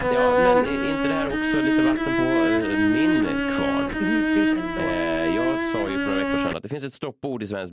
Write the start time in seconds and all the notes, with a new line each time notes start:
0.01 B3
0.64 C#4
1.30 D#4
1.96 E4
2.61 D#4
3.24 C#4
3.92 D#4
4.55 E4
5.86 C#4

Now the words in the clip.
eh, ja, men är inte det här också lite vatten på eh, min kvarn? Vilken då? Eh, jag sa ju för några veckor sedan att det finns ett stoppord i svensk